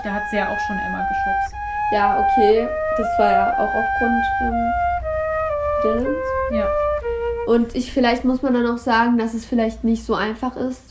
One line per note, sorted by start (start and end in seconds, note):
0.00 0.97 G#5
0.97 1.47 G5
1.52 2.02 G#5
2.02 2.52 G5
2.54 3.02 D#5
3.02 3.51 F5
3.51 4.50 G5
4.50 5.00 F5
5.02 5.49 D#5
5.49 5.99 D5
6.03 6.50 C5
6.50 7.00 D5
7.02 7.52 A#4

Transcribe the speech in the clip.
Da hat sie ja auch schon Emma geschubst. Ja, okay. Das war ja auch aufgrund ähm, Dylans. Ja. Und ich vielleicht muss man dann auch sagen, dass es vielleicht nicht so einfach ist